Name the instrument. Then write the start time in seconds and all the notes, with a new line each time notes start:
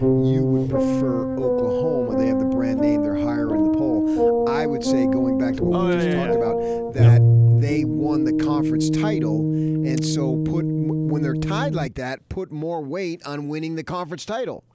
tuba
0.00 C3
0.71 C4
1.40 B3
2.10 C4
2.77 D4
3.49 D#4
4.16 A#3
4.84 C4
5.60 F3
6.25 A#3
6.97 A#2
7.66 D#3